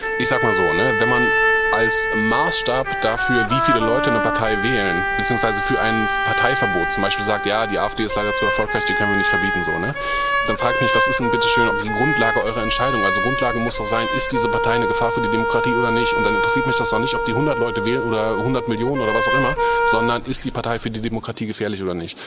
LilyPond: \new Staff \with { instrumentName = "oboe" } { \time 4/4 \tempo 4 = 95 a'1~ | a'8 g'8 fis'8 e'8 d'4 g'4~ | g'1~ | g'8. c''4 gis'2 cis''16~ |
cis''8. c''4 ais'4 gis'4 cis''16~ | cis''4.~ cis''16 c''4 ais'4~ ais'16~ | ais'1~ | ais'2 c''4 ais'4 | }